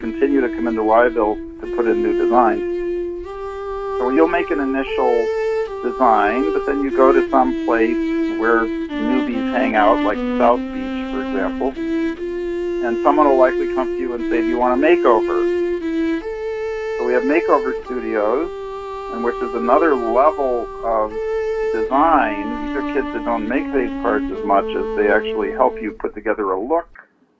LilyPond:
\new Staff \with { instrumentName = "viola" } { \time 4/4 \tempo 4 = 74 e'2 f'2 | g'2 a'4 g'4~ | g'8 f'8 e'2 d'8 c'8 | d'8 b8 c'4. e'8 f'4~ |
f'4. e'8 f'4. e'8 | a'2 g'2~ | g'2 a'4 d'4~ | d'4 cis'4 a2 | }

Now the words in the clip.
continue to come into Whyville to put in new designs. So you'll make an initial design, but then you go to some place where newbies hang out, like South Beach, for example, and someone will likely come to you and say, Do you want a makeover? So we have makeover studios, and which is another level of design. These are kids that don't make face parts as much as they actually help you put together a look.